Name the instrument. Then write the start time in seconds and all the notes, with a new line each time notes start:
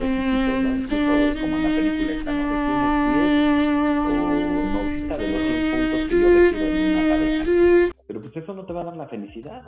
viola
0.00 C4
0.90 D4
1.35 D#4
2.25 D4
5.19 D#4
6.10 F4
6.53 D#4
7.45 F4